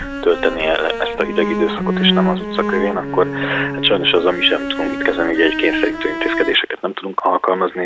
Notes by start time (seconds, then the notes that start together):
0.00 C#4
0.29 C4
0.60 A#3
1.17 G#3
1.78 F#3
2.38 G#3
2.96 C#3
4.15 C#4
5.34 D#4
5.93 E4